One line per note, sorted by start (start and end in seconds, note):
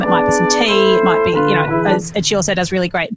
0.00 0.69 B3
0.00 0.66 D4
0.00 0.68 G#4
0.00 0.67 D5
0.66 1.33 A3
0.66 1.33 E4
0.66 1.69 A4
0.66 1.34 C5
1.33 1.66 D3
1.33 1.68 F4
1.33 2.01 B4
1.68 2.02 E3
1.68 1.84 E4
1.68 2.03 G#4
1.84 2.00 D4